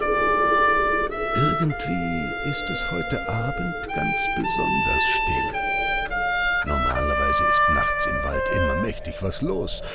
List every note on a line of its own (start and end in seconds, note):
0.00 1.10 D5
1.10 1.65 E5
1.68 3.88 F5
3.88 4.43 G5
4.43 5.53 A5
5.53 6.08 G5
6.10 6.65 F5
6.66 6.93 E5
6.94 8.31 D5
8.31 8.87 C5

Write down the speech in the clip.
Irgendwie ist es heute Abend ganz besonders still. Normalerweise ist nachts im Wald immer mächtig was los.